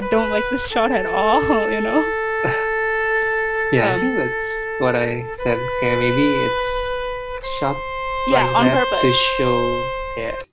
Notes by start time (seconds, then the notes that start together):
0.00 B4
0.70 A4
5.38 B4
7.42 C5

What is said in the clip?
don't like this shot at all you know yeah, I um, think that's what I said. Kayak maybe it's shot yeah on purpose to show kayak